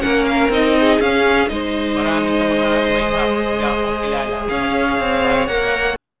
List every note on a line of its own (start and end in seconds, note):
0.00 0.48 A#3
0.00 0.50 C#4
0.00 0.77 A#4
0.00 0.25 F#5
0.25 0.50 F5
0.48 0.98 C4
0.48 1.01 D#4
0.48 1.01 D#5
0.80 1.52 G#4
1.00 1.49 C#4
1.00 1.48 C#4
1.00 1.48 F5
1.48 4.48 G#3
1.48 2.97 D#4
1.48 4.49 C5
1.48 4.45 D#5
2.99 5.47 G#4
4.48 4.99 C#4
4.48 5.96 C#5
4.48 5.47 F5
4.99 5.47 C4
5.47 5.96 A#3
5.47 5.96 A#4
5.47 5.96 F#5